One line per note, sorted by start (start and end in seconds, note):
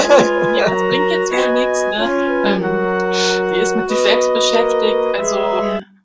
0.00 0.65 G#3
0.00 0.63 F4
0.00 0.66 B4
0.00 0.64 G#5
0.63 1.28 F#3
0.63 1.92 F#4
0.63 1.30 A#4
0.63 1.29 A#5
1.28 1.93 B3
1.28 1.95 D#5
1.28 2.59 G#5
1.95 2.58 C#4
1.95 2.60 F4
1.95 2.27 C#5
2.27 2.56 B4
2.56 3.86 F#3
2.56 5.18 F#4
2.56 3.85 A#4
2.56 3.88 F#5
3.86 4.50 B3
3.86 5.79 B4
3.86 5.16 D#5
4.50 5.14 A#3
5.15 5.79 G#3
5.15 5.79 G#4
5.15 5.79 E5